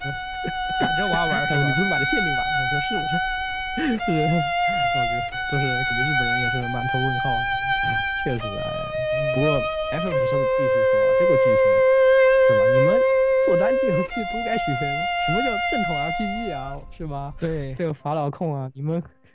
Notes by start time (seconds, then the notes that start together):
0.00 F#5
3.99 F5
5.31 F#5
6.62 G5
8.39 D#5
10.11 C5
14.10 F5